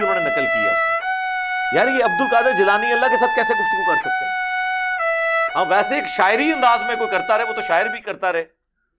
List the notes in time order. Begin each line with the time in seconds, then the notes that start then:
0.00 E5
1.00 F#5
2.03 G#5
3.02 A5
4.03 F#5
4.99 E5
5.49 F#5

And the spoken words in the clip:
انہوں نے نقل کی ہے اس میں۔ یعنی یہ عبد القادر جیلانی اللہ کے ساتھ کیسے گفتگو کر سکتے ہیں؟ ہاں ویسے ایک شاعری انداز میں کوئی کرتا رہے، وہ تو شاعر بھی کرتا رہے۔